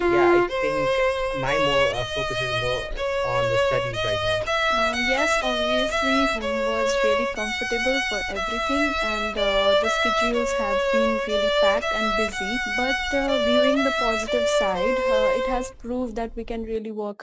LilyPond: \new Staff \with { instrumentName = "violin" } { \time 4/4 \tempo 4 = 122 f'4 c''2 cis''4 | dis''2 cis''2 | dis''4 e''4 fis''8 e''8 dis''4 | e''4 cis''2 fis''4~ |
fis''4 e''2 d''4 | e''4 cis''2 d''4 | e''4 fis''2 d''4 | e''4 d''4 c''2 | }